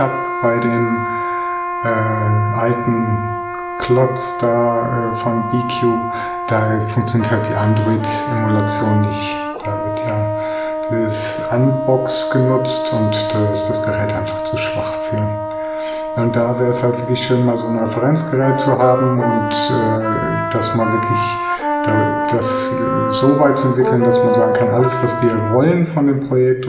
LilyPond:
\new Staff \with { instrumentName = "trombone" } { \time 4/4 \tempo 4 = 75 f'1~ | f'1~ | f'4 dis'4 d'2 | dis'1~ |
dis'1~ | dis'2. d'8 c'8 | d'4 e'4 f'4 d'4 | c'4.~ c'16 a16 b4 e'4 | }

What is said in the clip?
habe bei dem äh, alten Klotz da äh, von BQ, da funktioniert halt die Android-Emulation nicht. Da wird ja dieses Unbox genutzt und da ist das Gerät einfach zu schwach für. Und da wäre es halt wirklich schön, mal so ein Referenzgerät zu haben und äh, dass man wirklich das so weit zu entwickeln, dass man sagen kann, alles, was wir wollen von dem Projekt